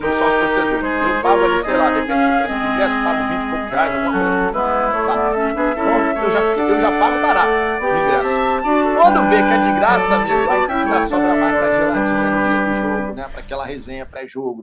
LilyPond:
<<
  \new Staff \with { instrumentName = "flute" } { \time 4/4 \tempo 4 = 146 ais'2 c''4 cis''4 | dis''4 f''4 dis''2~ | dis''4 e''4 a'4 b'4 | cis''8 d''8 e''2. |
fis''2. g''4 | a''2 g''2 | a''2 g''4 fis''8 e''8 | d''4 b'2. | }
  \new Staff \with { instrumentName = "oboe" } { \time 4/4 g'2 gis'4 ais'4 | gis'1~ | gis'2 fis'4 e'4~ | e'4 a'8 gis'8 a'4 cis''4 |
d''1 | e''4 d''8 a'8 b'2 | d''4 cis''8 d''8 e''8 cis''8 a'4~ | a'4 g'2. | }
  \new Staff \with { instrumentName = "clarinet" } { \time 4/4 dis'2. f'4 | dis'4 cis'4 c'2~ | c'4 cis'2 b4 | a8 b8 cis'8 d'8 e'4 a'4~ |
a'2. g'4~ | g'4 fis'4 d'2 | a'4 g'8 fis'8 e'4 d'4~ | d'1 | }
  \new Staff \with { instrumentName = "bassoon" } { \time 4/4 dis2 gis4 ais4 | c'4 cis'4 gis2~ | gis4 cis4 fis4 gis4 | a4. b8 cis'4 a4 |
d'2 a4 b4 | c'4 d'4 g2 | fis8 g8 a8 b8 cis'8 a8 d'4 | d4 g2. | }
>>